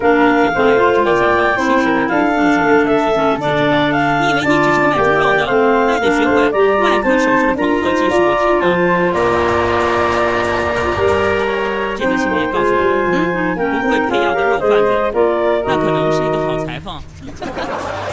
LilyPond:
<<
  \new Staff \with { instrumentName = "clarinet" } { \time 4/4 \tempo 4 = 115 f''2 g''2 | f''4. e''4 d''4 f''8~ | f''8 a''4 g''4 f''4.~ | f''8 ais''4 a''4 ais''4.~ |
ais''8 a''4 ais''2~ ais''8~ | ais''2. g''4 | gis''2 g''4 f''4 | dis''4 d''4 dis''2 | }
  \new Staff \with { instrumentName = "flute" } { \time 4/4 ais'4 c''4 d''4 c''8 ais'8 | a'1~ | a'8 d''2 c''4 ais'8 | c''8 d''4 c''4 ais'8 c''8 d''8~ |
d''8 c''4 d''2~ d''8~ | d''2 cis''4 c''4~ | c''2 ais'4 gis'8 ais'8 | c''4 ais'2. | }
  \new Staff \with { instrumentName = "clarinet" } { \time 4/4 d'4 c'8 f'4. e'4~ | e'8 d'4. cis'8 d'4.~ | d'8 f'4 g'4 c'4 d'8~ | d'8 g'8 f'8 dis'4 f'4.~ |
f'1~ | f'8 ais'16 f'16 ais'2 dis'4 | f'4. dis'8 cis'8 dis'8 f'8 g'8 | gis'4 f'4 fis'2 | }
  \new Staff \with { instrumentName = "tuba" } { \time 4/4 ais4 a4 ais4 c'4 | d'4 a4. d4.~ | d8 d'4 ais4 a4 ais8 | a8 g4 c'4 d'8 dis'8 f'8~ |
f'8 f4 ais2~ ais8~ | ais4 g2 c'8 ais8 | gis8 g8 f4 ais8 c'8 cis'4 | gis4 ais4 dis2 | }
>>